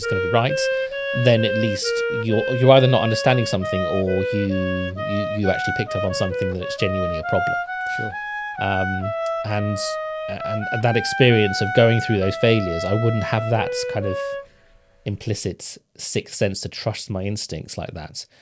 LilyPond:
\new Staff \with { instrumentName = "clarinet" } { \time 4/4 \tempo 4 = 133 ais'4 c''4 cis''4 c''4 | ais'4 c''4 cis''2 | dis''4 b'4 cis''4 dis''4 | fis''4 dis''8 cis''8 b'8 cis''8 dis''4 |
f''4 fis''4 gis''4 fis''4 | e''4 dis''2 e''8 fis''8 | g''4 fis''2 e''4~ | e''2 b'4 cis''4 | }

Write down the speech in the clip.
it's going to be right, then at least you're you're either not understanding something or you you you actually picked up on something that it's genuinely a problem. Sure. Um, and and, and that experience of going through those failures, I wouldn't have that kind of implicit sixth sense to trust my instincts like that